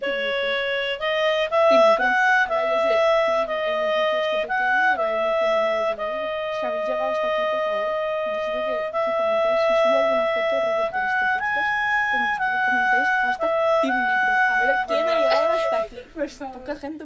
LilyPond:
\new Staff \with { instrumentName = "clarinet" } { \time 4/4 \tempo 4 = 121 cis''2 dis''4 e''4 | fis''4 e''2 dis''4~ | dis''4 fis''4 e''2 | dis''1~ |
dis''2 e''2~ | e''2 fis''4 gis''4~ | gis''4 fis''2 e''4 | fis''2 e''2 | }